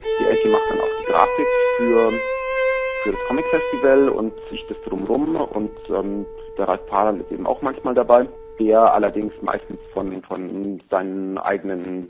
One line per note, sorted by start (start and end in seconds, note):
0.03 1.03 A4
1.03 2.07 B4
2.07 3.10 C5
3.13 4.14 B4
4.14 10.08 A4